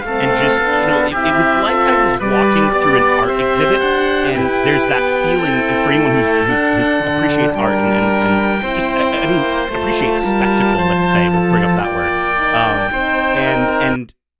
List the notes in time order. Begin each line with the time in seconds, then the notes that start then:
0.00 A3 A4 F5
0.07 C4
0.58 B3 D4
1.11 C4 E4 G4 E5
1.64 F4 A4
2.19 G3 G4 B4 D5
2.72 B3 D5
3.24 C4 C5 E5
3.79 D4 F#5
4.32 E4 B4 G5
4.88 B3
5.37 C4 A4
5.44 E4
5.93 A3
6.47 D4 F#5
6.99 D3
7.54 G3 A#4 G5
8.61 C4 E4 C5
9.14 A#3
9.68 A3 F4 A5
10.23 G3 A#4
10.76 F3 C5
11.32 A4
11.82 A#3 D5 G5
12.37 D#4
12.65 D4
12.90 C4 D#4 C5
13.44 A#4